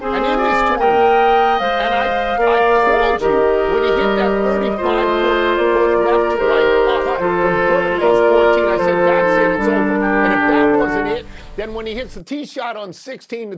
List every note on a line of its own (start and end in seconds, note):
0.00 0.80 C4
0.00 0.77 G#4
0.00 0.37 C5
0.00 0.80 G#5
0.37 0.77 D5
0.77 1.60 A#3
0.77 1.57 A#4
0.77 2.39 D#5
0.77 1.58 G5
1.58 2.37 G#3
1.58 2.38 C5
1.58 3.18 F5
2.37 3.17 A#3
2.37 2.78 A#4
2.37 3.20 D5
2.82 3.20 G#4
3.18 3.98 D#3
3.18 4.78 G4
3.18 4.77 A#4
3.18 5.56 D#5
4.00 4.79 G3
4.77 5.58 A3
4.77 6.37 F4
4.77 5.97 C5
5.56 6.38 A#3
5.56 6.36 D5
6.00 7.20 A#4
6.37 7.19 D#3
6.37 7.17 G4
6.37 7.98 C5
7.19 7.99 F3
7.19 9.19 F4
7.19 8.00 A4
7.99 8.79 A#3
7.99 8.78 A#4
7.99 8.77 D5
8.77 9.57 F3
8.77 9.98 A4
8.77 9.57 C5
9.19 9.57 D#4
9.57 10.37 G3
9.57 11.17 D4
9.57 10.41 A#4
10.01 10.78 G4
10.39 11.19 D3
10.39 11.21 A4
10.78 11.18 F#4